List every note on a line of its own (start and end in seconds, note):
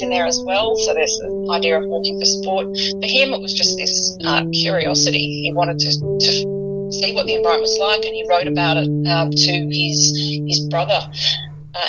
0.00 0.60 B3
0.63 1.22 A3
1.22 3.62 G3
3.62 4.19 F#3
4.19 4.79 E3
4.81 6.01 D3
6.02 7.22 G3
7.25 8.41 A3
8.41 10.81 D3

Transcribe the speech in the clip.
in there as well. So there's the idea of walking for sport. For him, it was just this uh, curiosity. He wanted to to see what the environment was like, and he wrote about it um, to his his brother, uh,